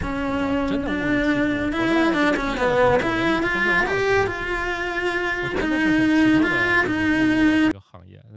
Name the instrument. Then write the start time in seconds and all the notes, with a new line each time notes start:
cello
0.02 C#4
0.86 D4
1.72 E4
2.13 D4
2.36 C#4
2.57 B3
3.02 E4
3.43 F4
3.86 G4
4.26 F4
5.60 D#4
6.42 F4
6.86 D#4